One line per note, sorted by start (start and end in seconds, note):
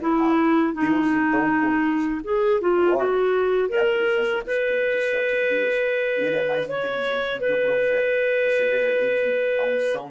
0.00 0.73 E4
0.73 2.21 D#4
2.24 2.61 G#4
2.61 2.96 F4
2.96 3.68 F#4
3.68 4.42 A#4
4.46 6.68 B4
6.68 7.40 C#5
7.40 9.99 B4